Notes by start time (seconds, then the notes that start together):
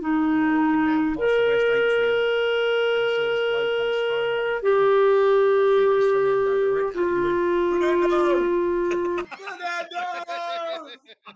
0.00 D#4
1.17 A#4
4.62 G4
6.94 F4